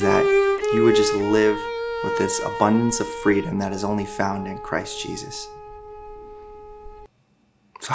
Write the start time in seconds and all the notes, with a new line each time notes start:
0.00 G4
0.60 G#4
1.20 A#4
3.53 G#4